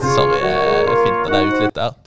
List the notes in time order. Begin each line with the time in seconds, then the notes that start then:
0.00 C#3 F4 G#4 C#5
0.40 F#3 F#4 A#4
0.64 G#3
0.86 A#3 F4
1.27 D#4 F#4 F#5
1.49 C5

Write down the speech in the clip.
Sorry, jeg finta deg ut litt der.